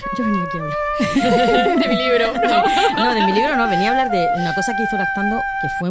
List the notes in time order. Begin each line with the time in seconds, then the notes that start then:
0.01 C#5
0.59 D5
1.17 F5
1.74 E5
2.34 F5
2.62 G5
2.90 A5
3.51 G5
4.08 F5
4.36 G5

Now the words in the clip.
yo venía aquí a hablar. de mi libro, ¿no? No, de mi libro no, venía a hablar de una cosa que hizo Lactando que fue